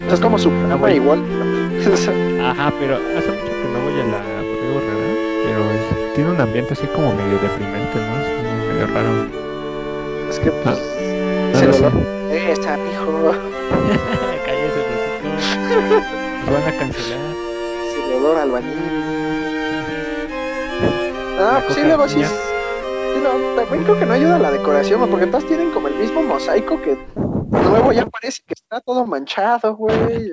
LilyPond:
<<
  \new Staff \with { instrumentName = "violin" } { \time 4/4 \tempo 4 = 71 f'4. g'8 a'4 d''4~ | d''4 cis''2. | d''8 e''8 f''4 e''4 d''4~ | d''1 |
e''4 f''4 g''4. a''8 | ais''2 g''2 | gis''4 g''4 f''4 dis''8 d''8~ | d''2 c''2 | }
  \new Staff \with { instrumentName = "violin" } { \time 4/4 c'4 d'8 e'8 f'4. g'8 | b'4 a'2. | g'4 a'4. g'8 fis'4~ | fis'4 a'4 b'2 |
c''2 b'4 c''4 | d''2 ais'2 | c''8 d''8 dis''4 c''2~ | c''4 b'4 g'2 | }
  \new Staff \with { instrumentName = "viola" } { \time 4/4 a4 ais4 c'4 d'8 e'8 | f'4 e'2. | d'2 cis'4 a4~ | a4 d'4 g'2~ |
g'4 a'4 d'4 dis'4 | f'2 dis'2~ | dis'8 f'8 g'4 gis'4 g'4 | gis'4 g'8 f'8 dis'2 | }
  \new Staff \with { instrumentName = "cello" } { \time 4/4 f,4 f2 ais4 | gis4 a2. | ais4 a4 a,4 d4~ | d4 fis4 g2 |
c'8 b8 a4 g4 c'4 | ais2 dis4 dis'8 d'8 | c'4. ais8 gis8 ais8 c'4 | f4 g4 c'2 | }
>>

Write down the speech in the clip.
Es como mucho que no Walmart. Ajá, pero hace mucho que no voy a la bodega horrera, pero es, tiene un ambiente así como medio deprimente, ¿no? Sí, medio raro. es que, pues, es No el olor de esa, mijo. Cállese el hocico. Nos van a cancelar. Es el olor al albañil. Ah, sí, luego sí. es- Sí, no, también creo que no ayuda la decoración, porque todas tienen como el mismo mosaico que nuevo ya parece que está todo manchado, güey.